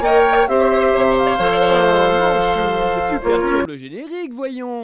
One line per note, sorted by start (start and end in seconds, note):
0.00 0.45 A#3
0.00 0.48 A#4
0.00 0.49 C#5
0.00 0.47 G5
0.47 0.93 C4
0.47 1.39 G4
0.47 3.39 C5
0.47 1.15 E5
0.94 1.38 C3
1.18 3.21 F5
1.38 3.20 F3
1.38 3.21 A4
3.21 3.42 A#3
3.21 3.65 F4
3.21 3.65 C#5
3.39 3.65 C#4
3.39 3.62 A#4